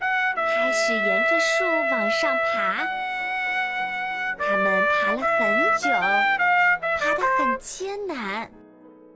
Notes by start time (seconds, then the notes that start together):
0.00 F#5
0.36 E5
2.76 F#5
4.38 D5
5.21 E5
5.82 F5
6.01 G5
6.38 F5
6.82 E5
7.00 D5
7.21 C5